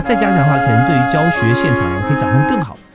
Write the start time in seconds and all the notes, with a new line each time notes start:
0.00 C#3 C#4 G#4 F5
1.33 C#4 F4 C#5
1.99 C4 D#4 G#5